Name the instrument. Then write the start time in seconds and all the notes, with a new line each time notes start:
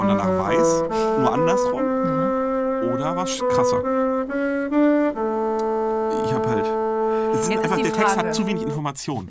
bassoon
0.00 G3
0.22 F#3
0.45 E3
0.88 A3
1.33 B3
1.74 C4
3.38 B3
3.82 C4
4.27 C#4
4.70 D4
5.14 A3